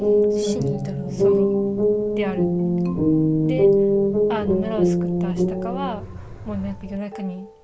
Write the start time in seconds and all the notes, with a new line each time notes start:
0.00 G#3
0.59 C#3
1.18 G3
1.77 G#3
2.37 F3
2.97 D#3
3.57 G3
4.13 G#3
4.47 F#3
4.76 F3
5.38 F#3